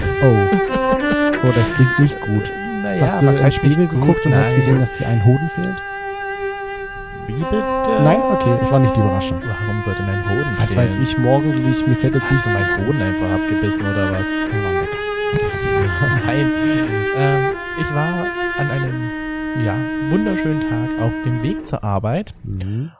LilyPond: \new Staff \with { instrumentName = "cello" } { \time 4/4 \tempo 4 = 89 g'4 c'8 d'8 e'8 f'8 g'4~ | g'2 a'4 g'4~ | g'2. c'4~ | c'2 f'2 |
dis'2 f'4 dis'4~ | dis'8 d'8 dis'8 g'8 gis'4 g'8 f'8 | dis'4 g'4 f'2 | dis'1 | }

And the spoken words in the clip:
Oh. Oh, das klingt nicht gut. Naja, hast du was heißt Spiegel geguckt und hast Nein. gesehen, dass dir ein Hoden fehlt? Wie bitte? Nein? Okay, es war nicht die Überraschung. Warum sollte mein Hoden Was fehlen? weiß ich, morgendlich, mir fällt jetzt Hast nichts. du meinen Hoden einfach abgebissen oder was? Er war lecker. Nein. Ähm, ich war an einem, ja, wunderschöönen Tag auf dem Weg zur Arbeit Mhm.